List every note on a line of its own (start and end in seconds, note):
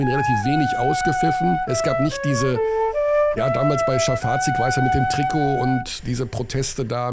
0.00 0.41 G#5
0.41 1.67 F#5
1.67 2.09 E5
2.10 2.52 C#5
2.53 2.93 A4
2.93 3.35 D5
3.36 4.19 E5
4.19 5.88 F#5